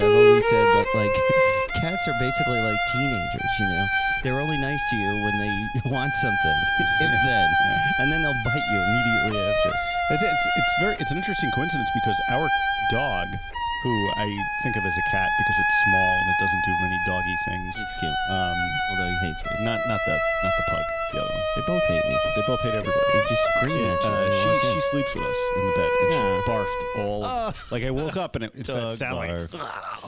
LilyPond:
\new Staff \with { instrumentName = "violin" } { \time 4/4 \tempo 4 = 71 gis'8 ais'8 c''4 f''2 | g''4 gis''2 g''4~ | g''2 f''4 dis''8 f''8~ | f''4 g''2. |
ais''4 gis''2.~ | gis''4 fis''2 e''4~ | e''4 dis''2 cis''8 dis''16 e''16 | cis''4.~ cis''16 b'2~ b'16 | }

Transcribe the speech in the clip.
I've always said that like cats are basically like teenagers, you know. They're only nice to you when they want something, if then. And then they'll bite you immediately after. It's it's it's very it's an interesting coincidence because our dog, who I think of as a cat because it's small and it doesn't do many doggy things. He's cute. Um, although he hates me. not not the not the pug, the other one. They both hate me. They both hate everybody. They just scream It, at you uh, when you she walk in. she sleeps with us in the bed, and Nah. she barfed all. Like I woke up and it, it's that Dog sound like.